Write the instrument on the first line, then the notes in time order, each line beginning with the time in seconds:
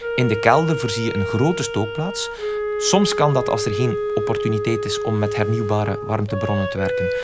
clarinet
0.00 A#4
2.38 G#4
6.27 C#5
6.76 B4